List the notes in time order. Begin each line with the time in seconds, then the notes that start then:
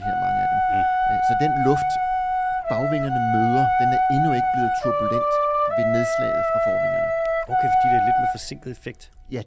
0.00 F#5
2.63 E5
3.06 F#5
4.81 D5
5.70 E5
7.48 F#5